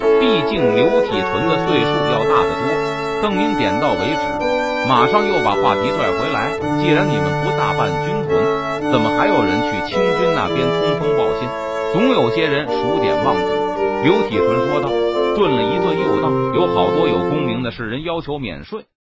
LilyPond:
<<
  \new Staff \with { instrumentName = "violin" } { \time 4/4 \tempo 4 = 109 a'4 b'4 cis''4 d''4 | e''2 fis''2 | g''4 fis''4 e''2 | fis''2. e''4 |
fis''2 e''4 d''4 | cis''2. d''4~ | d''4 ais'4 c''4 d''4 | ais'2 a'2 | }
  \new Staff \with { instrumentName = "horn" } { \time 4/4 e'2 a'2~ | a'1 | b'4 fis'4 b'4 a'4~ | a'1~ |
a'2 b'4 gis'4 | a'2. g'4 | a'4 g'4 f'2 | g'2 f'2 | }
  \new Staff \with { instrumentName = "trombone" } { \time 4/4 cis'4 b4 fis'2 | cis'2 d'2~ | d'2. cis'4 | d'2. cis'4 |
d'2 b4 e'4~ | e'2. d'4~ | d'2 c'4 ais8 c'8 | d'4 c'2. | }
  \new Staff \with { instrumentName = "tuba" } { \time 4/4 a4 gis4 fis8 e8 d4 | a2 d'4 cis'4 | b4 a4 g4 a4 | d2. a4 |
d'2 gis4 e4 | a2. ais4 | fis4 g4 a4 ais8 a8 | g8 f8 dis8 c8 f2 | }
>>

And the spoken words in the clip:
毕竟刘体纯的岁数要大得多。邓明点到为止，马上又把话题拽回来。既然你们不大办军屯，怎么还有人去清军那边通风报信？总有些人数典忘祖。刘体纯说道，顿了一顿，又道：“有好多有功名的士人要求免税，